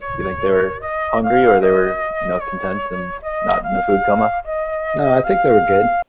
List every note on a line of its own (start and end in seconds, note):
0.00 0.80 C#5
0.80 1.20 D#5
1.23 1.60 F5
1.60 2.39 D#5
2.39 3.20 C#5
3.22 3.62 D#5
3.62 4.43 F5
4.44 5.23 D#5
5.23 6.02 F5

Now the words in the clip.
Do you think they were hungry or they were, you know, content and not in a food coma? No, I think they were good.